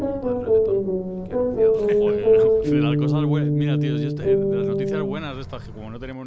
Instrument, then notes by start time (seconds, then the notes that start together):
tuba
0.00 C#4
0.22 B3
0.46 A3
0.67 G3
0.85 F#3
1.32 B3
1.55 A3
1.77 G#3
2.23 A3
2.63 D3
4.23 G3